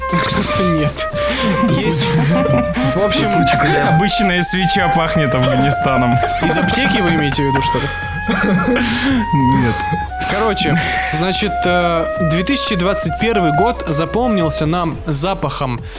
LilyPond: \new Staff \with { instrumentName = "flute" } { \time 4/4 \tempo 4 = 131 c''4 d''4 dis''8 d''8 c''4 | ais'4 d''4 dis''4 f''4 | g''4 f''8 g''16 gis''16 g''4 dis''4 | f''2 g''2 |
ais''4 gis''2. | ais''4 gis''4 fis''2~ | fis''4 f''4 dis''4 cis''4 | dis''8 f''16 fis''16 f''4 cis''4 dis''4 | }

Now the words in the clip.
Нет. Есть. В общем, Обычная свеча пахнет Афганистаном. из аптеки вы имеете в виду, что ли? Нет. Короче, значит, э, 2021 год запомнился нам запахом